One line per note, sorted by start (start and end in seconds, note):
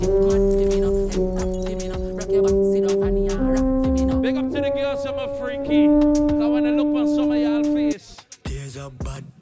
0.00 1.11 G3
1.13 2.26 F#3
2.26 3.38 G3
3.38 4.51 C4
4.53 5.67 C#4
5.67 7.92 D4